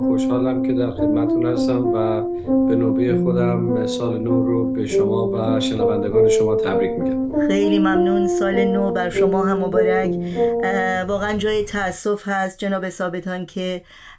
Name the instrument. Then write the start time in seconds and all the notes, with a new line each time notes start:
tuba
0.00 C4
0.98 D4
1.25 E4
1.54 C4
1.83 F4
2.47 C4
3.07 F3
3.67 B3
4.28 C4
4.90 G3
5.45 C4
5.78 A#3
6.10 A3
6.70 A#3
6.99 C4
7.33 D4
7.61 D#4
7.93 F4
8.52 A#3
9.14 G3
9.72 A3
10.04 F3
10.35 A#3